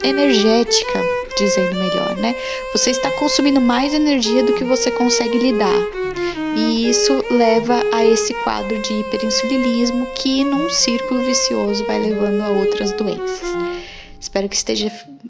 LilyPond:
\new Staff \with { instrumentName = "violin" } { \time 4/4 \tempo 4 = 139 g'4. a'8 b'4 c''4 | d''4 c''2.~ | c''4.~ c''16 gis'4 ais'4~ ais'16~ | ais'8. gis'4 fis'8 f'8 dis'4 gis'16~ |
gis'8. ais'4 gis'4. ais'8 c''16~ | c''1 | cis''4 c''2 ais'4 | gis'2~ gis'8 fis'8 f'4 | }